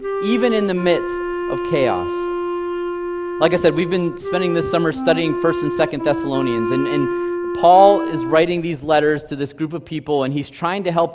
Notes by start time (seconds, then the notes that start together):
0.00 G4
0.74 F4
4.21 G4
4.91 C4
5.21 F4
5.96 E4
6.30 F4
7.70 E4